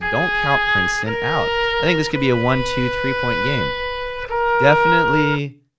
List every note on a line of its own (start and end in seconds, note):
0.01 1.06 G#4
1.06 2.13 A#4
2.13 4.28 B4
4.29 5.36 A#4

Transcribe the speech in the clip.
Don't count Princeton out. I think this could be a one, two, three point game. Definitely